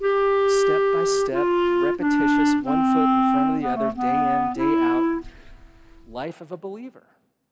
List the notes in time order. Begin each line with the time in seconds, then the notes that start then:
0.00 G4
1.31 F4
1.98 D4
2.62 C4
3.60 B3
3.75 A3
3.95 B3
4.55 E4